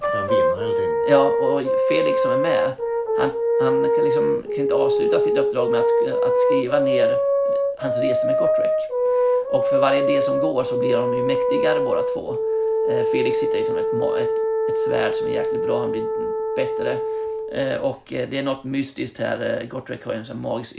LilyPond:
\new Staff \with { instrumentName = "horn" } { \time 4/4 \tempo 4 = 108 d''8 c''8 ais'2 c''4~ | c''4 ais'8 a'8 ais'2 | gis'2 ais'4 b'4 | cis''2 dis''2 |
b'4 cis''2 b'4~ | b'2 a'2~ | a'1~ | a'1 | }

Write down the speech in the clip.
Han vinner hela tiden. Ja, och Felix som är med, han, han kan, liksom, kan inte avsluta sitt uppdrag med att, att skriva ner hans resa med Gottrek. Och för varje del som går så blir de ju mäktigare båda två. Eh, Felix hittar liksom ett, ett, ett svärd som är jäkligt bra, han blir bättre. Eh, och eh, det är något mystiskt här, eh, Gottrek har ju en sån magisk